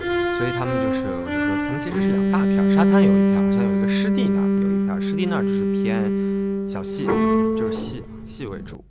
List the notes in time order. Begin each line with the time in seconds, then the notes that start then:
0.00 F4
0.62 C4
1.26 D4
1.92 G3
7.11 A3